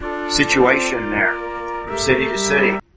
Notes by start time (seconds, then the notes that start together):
0.00 D4 F4 A4 D5
0.48 C4
0.93 A#3 A#4
1.88 A3 G4 E5
2.34 G3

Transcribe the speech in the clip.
situation there from city to city.